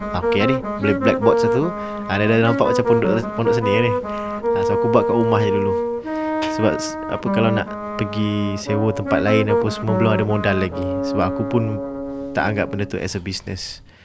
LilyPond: \new Staff \with { instrumentName = "bassoon" } { \time 4/4 \tempo 4 = 149 gis8 ais8 c'8 gis8 cis'8 c'8 ais4 | gis2 cis'8 b8 ais8 fis8 | gis8 ais8 b4 gis4 ais4~ | ais2. dis'4~ |
dis'2 g4 gis4~ | gis4. cis4 cis'8 c'8 ais8 | gis8 fis4 gis4 cis4.~ | cis1 | }